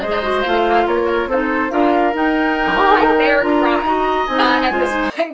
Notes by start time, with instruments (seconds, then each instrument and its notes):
0.00 bassoon G#3, clarinet G#4, oboe C5, flute D#5
0.22 clarinet F#4
0.45 bassoon A3, clarinet F4, flute F5
0.86 bassoon A#3, oboe A#4, flute C#5
1.27 bassoon C4, clarinet D#4, oboe A4, flute C5
1.70 bassoon D4, clarinet F4, oboe A#4, flute F5
2.13 clarinet D#4, bassoon D#4, flute G5
3.00 bassoon D#3
3.40 bassoon D4, clarinet F4, flute A#5
3.82 bassoon D#4, clarinet F#4, oboe D#5
4.27 bassoon C4, clarinet D#4, flute G#5
4.70 bassoon G#3, clarinet F4, oboe C5
4.89 clarinet D#4